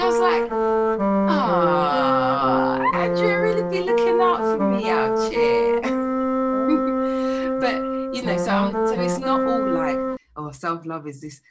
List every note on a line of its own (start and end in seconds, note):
0.00 0.47 A#3
0.49 0.97 A3
0.97 1.44 G3
1.44 1.90 F3
1.90 2.38 C4
2.39 2.88 C3
2.91 3.86 F3
3.86 4.34 A#3
4.36 4.57 A3
4.57 4.81 G3
4.81 5.29 A3
5.34 5.82 A#3
5.82 8.24 C4
8.24 8.47 F3
8.47 8.71 G3
8.71 8.94 A3
8.94 9.18 F3
9.20 10.17 C4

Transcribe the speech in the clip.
I was like, ah, Andrea really be looking out for me out here. But you know, so um, so it's not all like oh, self love is this